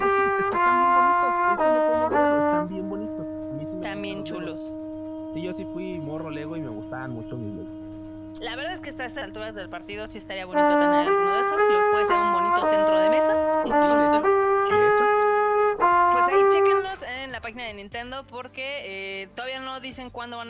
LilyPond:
\new Staff \with { instrumentName = "trombone" } { \time 4/4 \tempo 4 = 114 g'4 f'2 dis'4 | d'4 dis'2.~ | dis'1~ | dis'1~ |
dis'1 | d'4 g'4 gis'4 f'4 | dis'2 d'4 g'4 | gis'2 f'4 g'4 | }